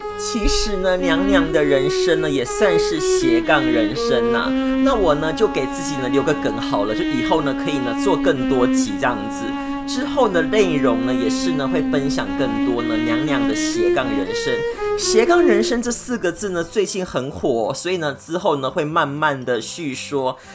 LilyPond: \new Staff \with { instrumentName = "viola" } { \time 4/4 \tempo 4 = 122 gis'2 cis'4 fis'4~ | fis'4 gis'4 fis'8 e'8 dis'4 | ais4 c'4 cis'2~ | cis'2 dis'4 cis'4~ |
cis'4 c'4 cis'2~ | cis'4 c'2.~ | c'4 cis'4 dis'4 cis'8 dis'8 | f'8 cis'8 ais'4 gis'8 fis'8 f'4 | }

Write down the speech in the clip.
其实呢，娘娘的人生呢也算是斜杠人生呐、那我呢就给自己呢留个梗好了，就以后呢可以呢做更多集这样子。之后呢内容呢也是呢会分享更多呢娘娘的斜杠人生。斜杠人生这四个字呢最近很火，所以呢之后呢会慢慢的叙说。